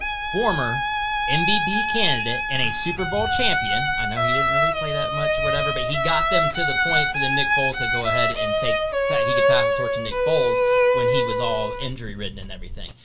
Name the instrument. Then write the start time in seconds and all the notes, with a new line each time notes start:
violin
0.00 G#5
2.98 F#5
4.16 E5
4.73 D#5
5.93 E5
6.54 F#5
7.13 G#5
7.73 F#5
8.04 E5
8.35 D#5
8.92 C#5
10.10 B4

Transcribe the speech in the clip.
former MVP candidate and a Super Bowl champion. I know he didn't really play that much or whatever, but he got them to the point so that Nick Foles could go ahead and take he could pass the torch to Nick Foles when he was all injury ridden and everything.